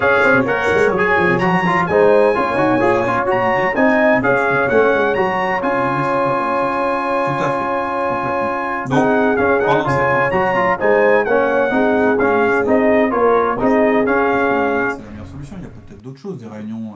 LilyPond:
<<
  \new Staff \with { instrumentName = "trumpet" } { \time 4/4 \tempo 4 = 128 f''4 fis''4 gis''4 ais''4 | gis''2. ais''4 | gis''4 f''4 fis''4 ais''4 | gis''1~ |
gis''2. fis''4 | f''8 fis''8 gis''4 ais''4 gis''4 | fis''2 f''4 dis''4 | cis''4 dis''4 f''2 | }
  \new Staff \with { instrumentName = "horn" } { \time 4/4 cis''1 | c''4 cis''2. | dis''4 cis''2.~ | cis''1~ |
cis''2. gis'4~ | gis'4 cis''2 c''4 | cis''4 gis'2. | ais'4 gis'2. | }
  \new Staff \with { instrumentName = "trombone" } { \time 4/4 gis'4 ais'4 gis'4 fis'8 f'8 | dis'4 f'8 fis'8 gis'8 f'8 fis'4 | dis'4 gis'4 cis'4 fis'4 | f'1~ |
f'2. dis'4 | cis'8 dis'8 f'4 fis'8 f'8 dis'4 | cis'4 dis'4 cis'4 dis'4 | f'4 dis'4 cis'2 | }
  \new Staff \with { instrumentName = "tuba" } { \time 4/4 cis'8 c'8 ais8 gis8 fis8 f8 fis4 | gis4 cis'8 dis'8 f'8 cis'8 fis'4 | c'4 cis'4 a8 gis8 fis4 | cis'1~ |
cis'2. c'4 | cis'4 cis4 fis4 gis4 | ais4 c'4 cis'4 c'4 | ais4 c'4 cis'2 | }
>>